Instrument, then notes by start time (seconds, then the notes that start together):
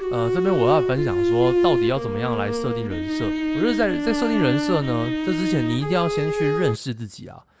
viola
0.00 F#4
0.96 F4
1.95 A#3
2.90 D#4
3.87 D4
4.82 D#4
5.81 G#4